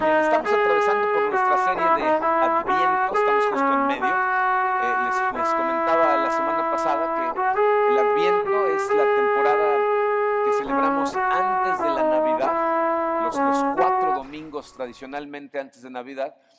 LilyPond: \new Staff \with { instrumentName = "trombone" } { \time 4/4 \tempo 4 = 135 dis'4 gis'2 fis'4 | e'8 dis'8 e'4 fis'4 gis'4 | cis'4 fis'2. | e'1~ |
e'8 fis'8 gis'2 g'4 | gis'1 | cis'4 fis'4. e'8 dis'4 | e'2 cis'4 fis'4 | }